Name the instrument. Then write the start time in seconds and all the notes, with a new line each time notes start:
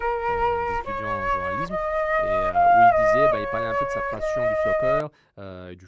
flute
0.00 A#4
0.84 C#5
1.69 D#5
2.53 F5
2.91 D#5
3.32 C#5
4.19 D#5